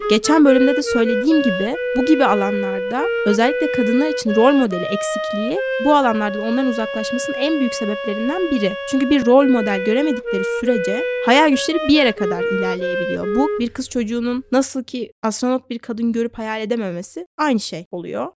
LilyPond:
\new Staff \with { instrumentName = "clarinet" } { \time 4/4 \tempo 4 = 141 gis'8 a'8 b'4 ais'8 b'8 cis''4 | b'2. ais'4 | b'2 cis''4 dis''4~ | dis''4 c''4 cis''2~ |
cis''1~ | cis''2 b'2 | ais'4 b'2 cis''8 dis''8 | cis''8 gis'8 ais'4 c''4 gis'4 | }